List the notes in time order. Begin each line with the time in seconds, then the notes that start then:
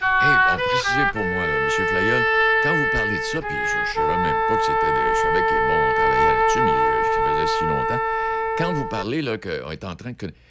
0.00 F#4
0.57 B4
0.83 G4
1.14 A4
3.41 G#4
3.95 A4